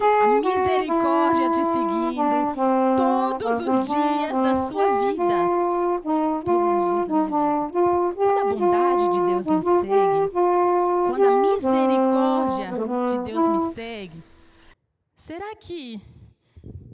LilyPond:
\new Staff \with { instrumentName = "saxophone" } { \time 4/4 \tempo 4 = 140 gis'4 fis'4 e'2~ | e'4 d'4 c'2 | ais8 c'8 d'4 c'4 g'4 | f'2 dis'4 f'4~ |
f'8 dis'8 d'4 f'4 g'4 | f'2 dis'8 f'8 g'4 | f'2 g'4 c'4~ | c'4. b16 a16 b4 e'4 | }